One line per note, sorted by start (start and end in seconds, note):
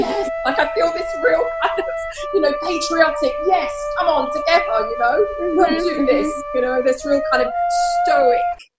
0.00 2.14 E5
2.16 6.98 D5
6.99 7.47 D#5
7.47 8.54 F5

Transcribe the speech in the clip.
yes. Like I feel this real kind of, you know, patriotic, yes, come on, together, you know, mm-hmm, we'll do mm-hmm. this. You know, this real kind of stoic,